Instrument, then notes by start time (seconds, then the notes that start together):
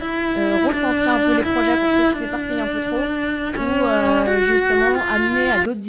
cello
0.00 E4
0.72 D4
1.43 E4
2.13 D4
3.56 C#4
4.25 F#4
4.94 F4